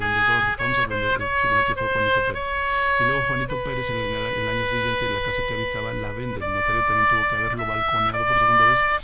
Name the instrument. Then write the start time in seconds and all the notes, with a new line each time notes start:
oboe
0.00 G#4
0.57 C#5
0.89 C5
1.19 C#5
1.76 C5
2.34 C#5
3.48 B4
6.40 D5
7.57 E5
8.13 D5